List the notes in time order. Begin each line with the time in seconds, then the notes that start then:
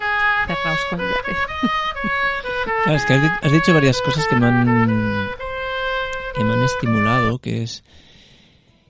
0.00 G#4
0.47 C#5
0.98 B4
1.23 C#5
1.47 D#5
1.94 C#5
2.43 B4
2.66 A4
2.93 G#4
3.41 C#5
3.92 B4
4.17 A4
4.41 G4
4.66 A4
4.87 B4
5.39 C5
6.34 B4
6.84 D5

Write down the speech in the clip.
cerrados con llave. Claro, es que has, di- has dicho varias cosas que me han que me han estimulado, que es